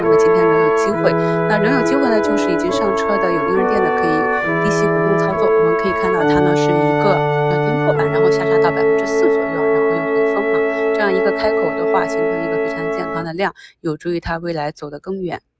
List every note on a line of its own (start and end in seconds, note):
0.00 0.91 A3
0.00 3.54 E4
0.00 0.87 A4
0.00 0.91 C#5
0.87 1.79 E3
0.87 2.64 G#4
0.87 2.67 B4
1.79 2.23 E4
2.24 2.68 D4
2.66 3.55 C#4
2.66 4.43 A4
2.66 3.55 C#5
3.55 4.44 B3
3.55 4.43 F#4
3.55 5.31 D5
4.43 5.32 E3
4.43 6.16 E4
4.43 5.32 G#4
5.31 6.19 A3
5.31 13.26 A4
5.31 6.19 C#5
6.16 7.96 D3
6.16 7.93 D4
6.16 7.96 F#5
7.96 13.26 A3
7.96 13.26 C#4
7.96 13.25 E5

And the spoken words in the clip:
那么今天仍有机会，那仍有机会呢，就是已经上车的有利润店的可以低吸滚动操作。我们可以看到它呢是一个涨停破板，然后下杀到百分之四左右啊，然后又回封嘛，这样一个开口的话，形成一个非常健康的量，有助于它未来走得更远。